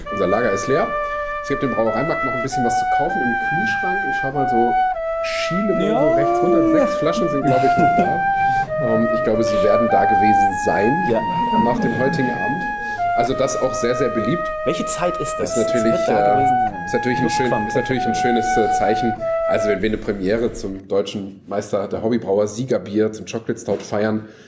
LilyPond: \new Staff \with { instrumentName = "flute" } { \time 4/4 \tempo 4 = 97 d''2. e''4 | fis''4 g''2 fis''4 | e''2 d''2 | f''4 g''4 dis''4 d''4 |
g''4 gis''4 ais''4 gis''4~ | gis''4 f''8 dis''2~ dis''8~ | dis''4 e''4 fis''4 gis''4~ | gis''4 fis''2 e''4 | }